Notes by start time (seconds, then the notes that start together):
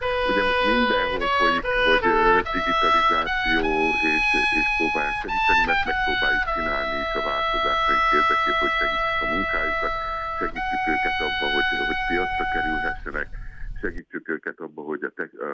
0.01 B4
1.20 C#5
1.63 B4
2.01 A4
2.45 E5
3.25 F#5
3.62 G#5
5.27 A5
5.67 G5
5.85 F#5
6.46 E5
10.55 F#5